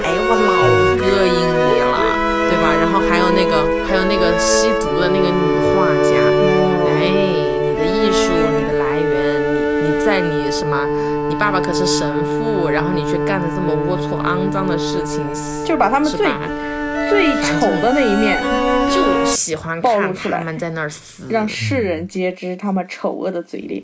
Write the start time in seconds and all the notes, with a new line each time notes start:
0.00 A#3 F#4 C#5 F#5
0.97 B3 B4 D#5
1.94 G#3 E4 E5
2.94 B4
3.86 A3 A4 C#5
4.83 D3 F#4 D5
7.74 A3 C#4 E5
8.67 D4 F#5
10.62 D3
16.46 D4
16.94 E5
17.44 F#5
17.89 C#4
18.39 B3 C#4 C#5
18.90 A#3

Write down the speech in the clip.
哎，我老膈应你了，对吧？然后还有那个，还有那个吸毒的那个女画家，哦，哎，你的艺术，你的来源，你你在你什么？你爸爸可是神父，然后你却干的这么龌龊、肮脏的事情，就把他们最？最丑的那一面就喜欢看暴露出来他们在那儿撕，让世人皆知他们丑恶的嘴脸。